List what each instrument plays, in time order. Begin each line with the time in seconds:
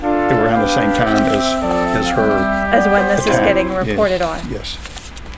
0.00 bassoon D4, clarinet F4, oboe A4, flute F5
0.53 bassoon B3, clarinet D4, oboe G4
1.05 clarinet C4, bassoon C4, flute E5
1.61 bassoon F3, oboe A4, flute D5
1.84 flute E5
2.03 flute F5
2.14 bassoon G3, oboe G4, flute E5
2.66 clarinet B3, flute D5
2.96 flute C5
3.23 bassoon C3, clarinet E4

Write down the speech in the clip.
Around the same time as, as her As when this is attack. getting reported on? Yes.